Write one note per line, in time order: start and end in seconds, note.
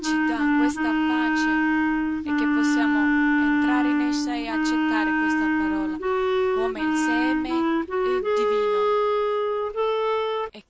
0.00 0.35 D#4
0.35 0.72 D4
0.73 2.23 D#4
2.24 4.48 D4
4.48 5.98 D#4
5.99 6.74 F#4
6.74 7.46 D#4
7.46 7.83 E4
7.88 8.22 F#4
8.22 9.72 G#4
9.73 10.48 A4